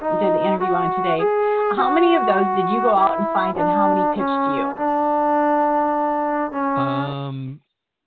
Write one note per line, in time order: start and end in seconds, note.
0.00 0.59 D#4
0.59 1.19 F#4
1.19 1.77 G#4
1.77 2.95 F#4
2.95 3.55 E4
3.57 4.16 D4
4.16 4.76 C#4
4.76 6.51 D4
6.51 7.10 C#4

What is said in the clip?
did the interview on today. How many of those did you go out and find, and how many pitched you? Um,